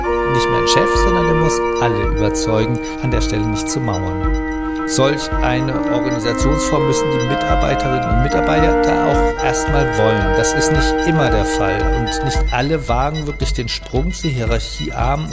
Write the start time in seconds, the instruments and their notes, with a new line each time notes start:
0.00 bassoon A#3, clarinet F4, oboe D5, flute A#5
2.08 bassoon D#3, clarinet D#4, oboe A#4, flute G5
5.17 bassoon D#4
5.69 bassoon D4
6.20 bassoon C4, oboe C5
6.74 bassoon A#3
7.26 bassoon G#3, flute F5
8.29 bassoon A#3, clarinet D4, oboe A#4
9.35 bassoon D#3, clarinet D#4, flute G5